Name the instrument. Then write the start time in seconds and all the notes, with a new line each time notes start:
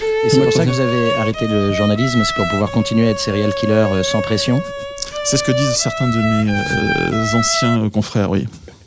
violin
0.00 A4
0.67 C#5
1.33 D#5
1.97 E5
2.65 C#5
5.11 D5
5.79 E5
6.46 G5
7.11 E5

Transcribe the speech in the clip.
Et c'est pour ça que vous avez arrêté le journalisme, c'est pour pouvoir continuer à être serial killer euh, sans pression C'est ce que disent certains de mes euh, anciens euh, confrères, oui.